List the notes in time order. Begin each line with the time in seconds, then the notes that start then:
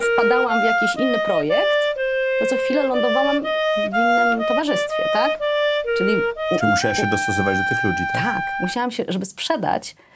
0.00 A#4
0.47 F5
0.95 D#5
1.49 D5
1.96 C5
2.92 D5
3.42 D#5
3.91 F5
4.38 D#5
4.66 D5
4.88 D#5
5.39 D5
5.84 A#4
6.35 D#5
6.60 F5
6.80 G5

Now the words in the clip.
wpadałam w jakiś inny projekt, to co chwilę lądowałam w innym towarzystwie, tak? Czyli... u- Czy musiałaś się dostosować do tych ludzi, tak? tak, musiałam się, żeby sprzedać,